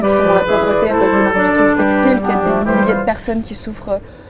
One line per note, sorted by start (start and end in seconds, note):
0.00 0.22 G3
0.00 0.44 G4
0.00 0.91 B4
0.00 0.45 D5
0.22 0.44 F3
0.44 0.87 E3
0.44 0.88 G#4
0.44 0.65 E5
0.65 0.87 D5
0.87 1.09 A3
0.87 1.32 E4
0.87 1.76 A4
0.87 1.31 C5
1.10 1.32 G3
1.32 1.53 F#3
1.32 2.20 D4
1.32 1.75 D5
1.53 1.75 D3
1.75 2.41 G3
1.75 2.20 G4
1.75 2.19 B4
2.20 2.42 B3
2.20 2.65 D4
2.20 2.65 G4
2.41 2.63 F3
2.41 2.65 A3
2.63 3.06 E3
2.63 3.09 G3
2.63 2.86 G4
2.63 3.09 C5
2.86 3.08 F4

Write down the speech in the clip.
qui sont dans la pauvreté à cause de l'industrie du textile, qu'il y a des milliers de personnes qui souffrent